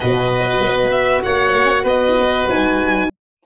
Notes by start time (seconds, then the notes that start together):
0.00 B2 F#4 B4 D#5
0.60 B3
0.90 E5
1.23 A#3 C#5 F#5
1.83 B3 B4 D#5
2.49 D#4 G#5